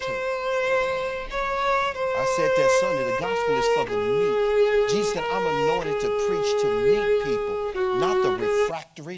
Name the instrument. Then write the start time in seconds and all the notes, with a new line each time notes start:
violin
0.00 C5
1.30 C#5
1.94 C5
3.21 A#4
3.87 G#4
5.16 A#4
5.82 G#4
7.74 F#4
8.39 G#4